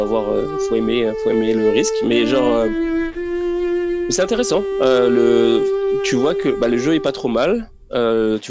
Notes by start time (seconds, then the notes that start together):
0.00 G4
1.04 A4
2.09 D4
2.60 E4
3.14 F4
4.18 G4